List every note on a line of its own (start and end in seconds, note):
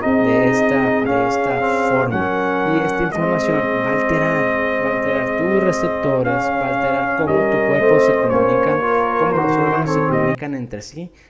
0.00 1.05 C4
0.00 1.03 D#4
0.00 2.10 G#4
0.00 1.05 D#5
1.05 1.56 C#4
1.05 2.09 C#4
1.05 2.09 F5
1.58 2.10 C4
2.10 3.13 F#3
2.10 3.14 C#4
2.10 3.13 A#4
2.10 3.11 F#5
3.11 6.21 G#3
3.11 6.24 C4
3.11 7.27 G#4
3.11 6.22 D#5
6.21 7.25 C#4
6.21 7.79 C#4
6.21 7.26 F5
7.26 7.78 G3
7.26 7.78 A#4
7.26 8.29 D#5
7.78 8.30 A3
7.78 8.28 C4
7.78 8.79 C5
8.28 9.32 A#3
8.28 8.79 C#4
8.28 9.32 C#5
8.79 9.32 F4
8.79 9.83 A#4
9.32 10.35 D#3
9.32 9.84 F#4
9.32 9.84 C5
9.84 10.35 C4
9.84 10.09 A4
9.84 10.11 C#5
10.09 10.34 G4
10.09 10.35 D#5